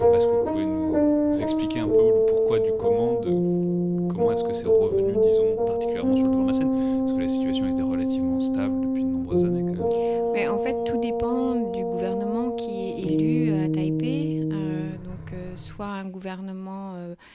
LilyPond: \new Staff \with { instrumentName = "tuba" } { \time 4/4 \tempo 4 = 129 ais4 dis'4 d'4 dis'4 | a2 ais4 f4~ | f4 ais4 a8 g8 a4 | ais4 c'2.~ |
c'1 | f4 ais2.~ | ais1 | dis1 | }